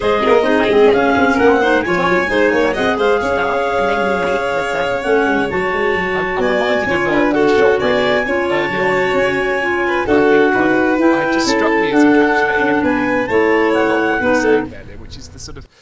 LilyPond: <<
  \new Staff \with { instrumentName = "clarinet" } { \time 4/4 \tempo 4 = 131 dis''2 f''4 fis''4 | gis''2 fis''8 f''4.~ | f''2. fis''4 | a''2 gis''2 |
fis''4 gis''4. a''4. | gis''2 fis''2 | g''4 a''4 fis''2 | gis''4 a''4 fis''2 | }
  \new Staff \with { instrumentName = "violin" } { \time 4/4 c''8 ais'8 gis'2 ais'8 c''8 | cis''4 c''8 cis''8 dis''8 c''8 cis''4~ | cis''1~ | cis''2 d''4 cis''8 b'8 |
a'4 d''4 cis''2~ | cis''4. b'8 a'4 b'4~ | b'4 a'2. | b'4 cis''2 b'8 a'8 | }
  \new Staff \with { instrumentName = "clarinet" } { \time 4/4 gis'4 dis'8 c'8 cis'4. dis'8 | f'4 dis'4 gis'2~ | gis'2. cis'4 | fis'2. f'4 |
fis'2 f'4 fis'4~ | fis'4 f'4 fis'2 | e'2 d'2~ | d'4 e'2 dis'4 | }
  \new Staff \with { instrumentName = "tuba" } { \time 4/4 gis8 ais8 c'8 gis8 cis'8 c'8 ais4 | f8 fis8 gis8 ais8 c'8 gis8 cis'4~ | cis'2. a8 gis8 | fis8 gis8 fis4 b4 cis'8 d'8~ |
d'8 cis'8 b4 cis'4 fis4 | cis'2 d'4 dis'4 | e'4 cis'4 d'4. cis'8 | b4 a2 b4 | }
>>